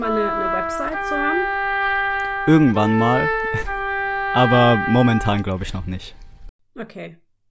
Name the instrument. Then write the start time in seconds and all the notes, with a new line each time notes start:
oboe
0.00 E4
0.92 G4
2.74 A4
3.65 G4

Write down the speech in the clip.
mal eine, eine Website zu haben? Irgendwann mal. aber momentan glaube ich noch nicht. Okay.